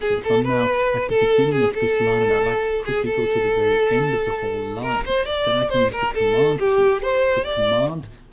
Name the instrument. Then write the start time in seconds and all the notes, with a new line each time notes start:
violin
0.00 G#4
0.23 A4
0.44 B4
1.08 A4
1.51 G#4
1.74 A4
2.85 G#4
3.05 A4
4.82 A#4
5.05 C5
5.25 D5
5.69 C5
5.92 A#4
6.14 A4
6.59 G4
7.02 C5
7.44 D5